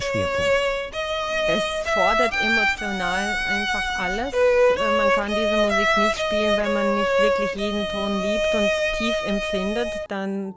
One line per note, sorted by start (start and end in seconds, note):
0.00 0.91 C#5
0.92 1.84 D#5
1.85 2.31 E5
2.31 2.76 G5
2.77 4.32 F#5
4.32 4.76 B4
4.76 5.22 C#5
5.28 5.69 D#5
5.69 6.15 E5
6.16 6.62 D#5
6.63 7.55 C#5
7.58 10.06 D#5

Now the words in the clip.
Schwerpunkt. Es fordert emotional einfach alles. Äh, man kann diese Musik nicht spielen, wenn man nicht wirklich jeden Ton liebt und tief empfindet, dann